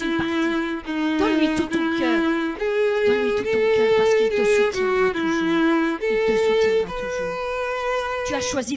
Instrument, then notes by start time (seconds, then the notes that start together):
violin
0.00 E4
0.85 D#4
1.70 E4
2.58 G#4
3.44 A4
4.30 G#4
4.73 F#4
5.14 E4
6.00 A4
6.87 B4